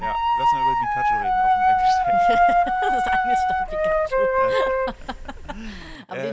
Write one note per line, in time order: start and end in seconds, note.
0.00 0.82 A#5
0.82 1.22 G#5
1.22 2.03 F#5
2.03 2.64 F5
2.64 3.66 F#5
3.67 4.08 D#5
4.10 4.93 C5